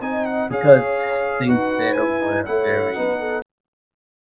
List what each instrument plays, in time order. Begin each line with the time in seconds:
0.00 tuba C4, trombone D#4, horn D#5, trumpet G#5
0.25 trumpet F#5
0.49 tuba C#4, trombone G#4, horn C#5, trumpet F5
1.46 tuba D#4, trombone F#4, horn B4, trumpet F#5
1.93 trombone E4, tuba E4, trumpet G#5
2.20 trombone D#4
2.45 tuba A3, trombone E4, horn C#5, trumpet F#5
2.94 tuba B3, trombone D#4, horn B4
3.19 horn A4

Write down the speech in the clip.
because things there were very